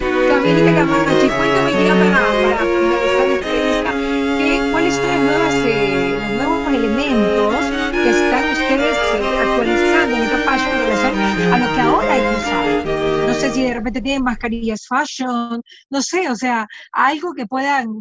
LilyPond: <<
  \new Staff \with { instrumentName = "violin" } { \time 4/4 \tempo 4 = 140 b'2 cis''8 dis''8 e''4 | dis''2 cis''2 | dis''4 f''2.~ | f''1~ |
f''8 dis''4 f''8 fis''8 gis''4 g''8~ | g''8 f''4 dis''4 f''4 g''8~ | g''4. f''8 g''2 | f''2 dis''2 | }
  \new Staff \with { instrumentName = "violin" } { \time 4/4 fis'4 gis'4 ais'8 c''8 cis''4~ | cis''4 c''4 ais'2 | gis'1~ | gis'1~ |
gis'2~ gis'8 ais'4. | c''8 d''4 c''4 ais'4.~ | ais'8 c''4. ais'8 gis'8 ais'8 g'8 | c''4 ais'8 gis'8 g'2 | }
  \new Staff \with { instrumentName = "viola" } { \time 4/4 dis'4 e'4. fis'8 gis'4 | a'4 gis'8 fis'8 f'4 fis'4 | dis'4 cis'2.~ | cis'1~ |
cis'8 gis4 cis'8 dis'8 f'4 dis'8~ | dis'8 ais'8 gis'8 g'4 f'4 dis'8~ | dis'1~ | dis'4 d'4 ais2 | }
  \new Staff \with { instrumentName = "cello" } { \time 4/4 b4 e4 dis4 cis4 | fis4 gis4 ais2 | c'4 cis'2 cis4~ | cis2.~ cis8 cis'8~ |
cis'8 c'4 cis'4 d'4 dis'8~ | dis'8 ais4 c'4 d'4 dis'8 | d'8 c'8 ais8 gis8 g8 f8 dis4 | gis4 ais4 dis2 | }
>>